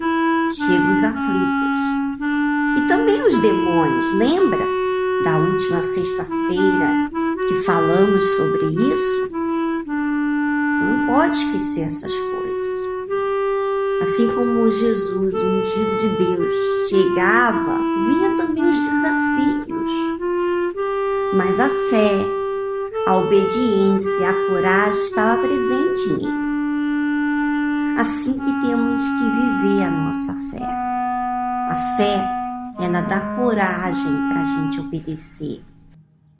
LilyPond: \new Staff \with { instrumentName = "clarinet" } { \time 4/4 \tempo 4 = 55 e'8 d'8 cis'4 d'4 e'4 | fis'4.~ fis'16 e'16 d'8 e'16 fis'16 g'4 | fis'8 e'8 d'2 fis'4 | g'2 a'4 g'8 f'8 |
e'4 d'4 e'8 f'8 g'4~ | g'4 a'4 g'4 fis'4 | d'2 cis'2 | b2 gis4 cis'4 | }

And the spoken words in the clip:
chega os aflitos. E também os demônios. Lembra da última sexta-feira que falamos sobre isso? Você não pode esquecer essas coisas. Assim como Jesus, o ungido de Deus, chegava, vinha também os desafios. Mas a fé, a obediência, a coragem estava presente nele. Assim que temos que viver a nossa fé. A fé ela dá coragem para a gente obedecer.